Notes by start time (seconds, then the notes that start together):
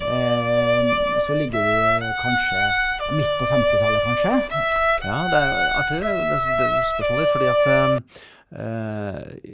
0.00 D5
1.52 E5
2.00 F#5
2.99 D5
4.50 E5
5.00 F#5
6.01 E5
7.00 D5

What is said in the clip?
eh, så ligger du kanskje midt på 50-tallet, kanskje. Ja, det er artig det, det spørsmålet ditt, fordi at eh,